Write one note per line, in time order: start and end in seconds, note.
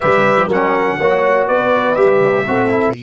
0.00 0.47 G3
0.00 0.50 G4
0.00 0.47 B4
0.00 0.49 E5
0.47 0.96 F#3
0.47 1.00 C#4
0.47 0.96 A#4
0.47 1.47 F#5
0.98 1.48 A#3
0.98 1.96 F#4
0.98 1.47 C#5
1.47 1.97 B3
1.47 2.45 B4
1.47 1.95 D5
1.95 2.46 G3
1.95 2.45 G4
1.95 2.93 E5
2.47 2.94 C4
2.47 2.69 F#4
2.47 2.94 A4
2.69 2.93 E4